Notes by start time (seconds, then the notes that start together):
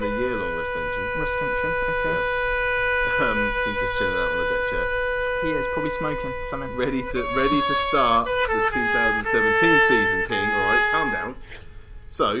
0.00 B4
7.15 C#5
8.25 B4
8.48 A4
8.71 G#4
9.24 A4
10.29 G#4